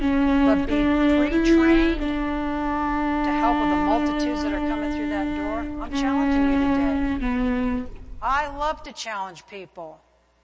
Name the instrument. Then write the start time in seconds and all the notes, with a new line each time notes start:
viola
0.00 C#4
0.69 D4
1.30 E4
1.99 D4
5.90 C#4
7.20 B3